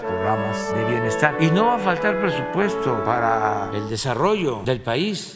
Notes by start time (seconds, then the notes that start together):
0.00 A3 E4 A4 C#5
0.35 G3
0.63 F#3 A3 D5
0.97 E3 C#5
1.29 D3 F#4 B4
1.94 E3 E4 G#4
2.28 D4
2.56 A2 C#4 E4
2.63 A4